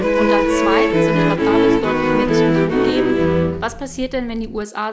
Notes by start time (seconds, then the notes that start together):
0.00 G#3 E4 B4
0.44 A3 C#5
0.69 A4
0.92 E3 B4
1.13 D4 G#4
1.37 A2 C#4 E4 A4
1.80 D#3 B3 F#4 B4
2.27 E3 E4 A4
2.54 G4
2.69 B2 A3 D#4 F#4
2.94 G3 E4
3.15 E2 B3